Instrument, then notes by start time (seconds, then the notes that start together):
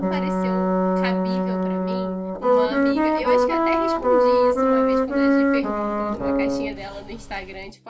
bassoon
0.00 F#3
2.40 B3
2.70 C#4
2.94 D#4
3.23 B3
3.47 E4
4.01 B3
4.54 C4
5.08 C#4
5.62 G#3
6.18 C#3